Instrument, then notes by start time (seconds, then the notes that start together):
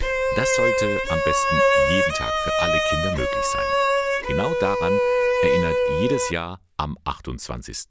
violin
0.01 C5
1.06 C#5
2.09 D#5
3.17 C#5
4.23 B4